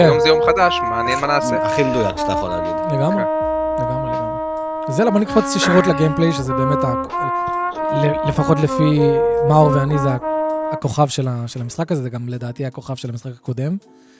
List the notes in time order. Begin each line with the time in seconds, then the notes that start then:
0.00 A#3
0.60 F4
1.25 D#4
2.15 D4
2.45 D#4
5.24 C#4
6.46 C4
7.11 F4
7.74 D#4
8.35 C#4
8.65 C4
8.94 A#3
9.57 C4
9.91 C#4
10.20 D#4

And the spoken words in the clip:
היום זה יום חדש, מעניין מה נעשה. הכי מדויק שאתה יכול להגיד. לגמרי, כן. לגמרי, לגמרי. זה למה נקפוץ ישירות לגיימפליי, שזה באמת, לפחות לפי מאור ואני, זה הכוכב של המשחק הזה, זה גם לדעתי הכוכב של המשחק הקודם.